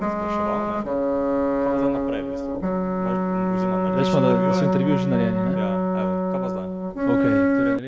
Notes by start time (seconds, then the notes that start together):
0.00 G#3
0.84 C#3
2.61 F#3
6.94 C#4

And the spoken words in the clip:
spraševal. Ne? Kaj pa zdaj naprej v bistvu? Oziroma narediš Rečemo, da, da so intervjuji že narejeni. Ne? Ja, evo, kaj pa zdaj? Ok, torej vem,